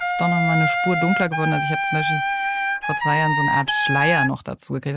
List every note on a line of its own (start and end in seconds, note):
0.00 1.29 F5
1.31 2.81 G5
2.81 3.00 G#5
3.00 3.64 A#5
3.66 4.30 G#5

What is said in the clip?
ist doch noch mal eine Spur dunkler geworden. Also ich habe zum Beispiel vor zwei Jahren so eine Art Schleier noch dazu gekriegt.